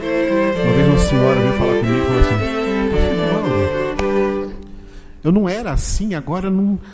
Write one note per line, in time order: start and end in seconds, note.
0.00 0.26 A3
0.00 0.54 E4
0.00 1.05 C5
0.00 0.55 C5
0.28 0.54 G3
0.54 1.07 F3
0.54 1.07 A4
0.54 1.82 D5
1.06 1.84 G3
1.06 1.57 G4
1.06 1.59 B4
1.57 1.83 F4
1.57 1.86 A4
1.82 2.10 C4
1.82 2.10 E4
1.82 2.39 G4
1.82 2.87 E5
2.10 2.39 B3
2.10 2.36 D4
2.39 2.65 A3
2.39 2.91 C4
2.39 3.44 A4
2.65 2.90 G3
2.90 3.15 F#3
2.90 4.50 D4
2.90 3.42 D5
3.15 3.41 E3
3.42 3.94 D3
3.42 3.71 G4
3.42 3.94 C5
3.73 3.96 F#4
3.95 4.49 G3
3.95 4.49 G4
3.95 4.48 B4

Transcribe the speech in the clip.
Uma vez uma senhora veio falar comigo e falou assim: Pastor Edivaldo, eu não era assim, agora não,